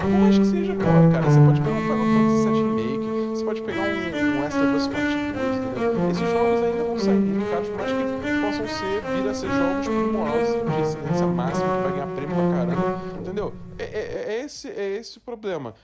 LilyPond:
\new Staff \with { instrumentName = "double bass" } { \time 4/4 \tempo 4 = 146 g2 e4 d4 | a1~ | a4 e'4 d'4 cis'4 | d'4 c'4 ais8 f8 ais4~ |
ais4 g4 gis4 c'4 | d'4 dis'4 c'4 cis'4 | a4 ais4 dis4 f4 | fis2 f4 fis4 | }